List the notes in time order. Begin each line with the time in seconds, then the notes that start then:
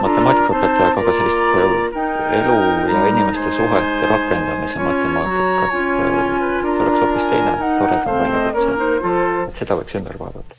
0.00 D4 F4 A4 A#5
0.25 A#4
0.49 C4 D#4 C5 A5
0.95 A#3 F4 D5 A#5
1.91 D#4 A#4 G5
2.87 G3 A#5
3.33 G#3 C5 G#5
4.74 C#4 F4 C#5
5.23 F#3 F#4 A#5
5.70 C#4 F4 G#5
6.40 B4
6.61 D4 A#4 A#5
7.14 G#5
7.58 D#4 F#5
8.05 A3 C4 C5 F5
8.30 D#5
8.53 A#3 C#4 A#4 C#5
8.76 D#4 C5
8.99 F3 F4 A4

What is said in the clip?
matemaatikaõpetajaga, aga sellist äh, elu ja inimeste suhete rakendamise matemaatikat, äh, see oleks hoopis teine, toredam väljakutse, et, et seda võiks ümber vaadata.